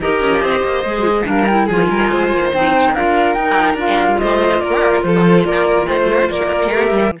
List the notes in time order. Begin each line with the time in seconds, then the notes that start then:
0.00 D#4 G4 A#4 D#5
0.21 C#4
0.42 C4 C5
0.63 A#3
0.84 G#3 G#4
1.24 G3 D4 A#4 F5
1.46 E4 G5
1.66 F3 F4 G#4 G#5
1.89 G3 A#4
2.10 G#3 C5
2.31 A#3
2.53 C4 D#4 G5
2.93 D4 F4 A#4 F5
3.33 D#4 G5
3.74 D4 F4
3.80 F5
4.19 A3 C5 D#5
4.60 A#3 A#4 D5
5.02 F3 A4 C5
5.44 A#3 A#4 D5
5.87 A3 C5
6.30 A#3 A#4 D5
6.70 A3 G4 E5
6.91 G3